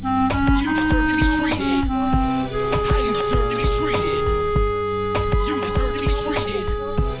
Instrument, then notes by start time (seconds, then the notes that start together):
clarinet
0.03 C4
0.30 C#4
0.64 D#4
1.57 C#4
1.86 C4
2.50 G#4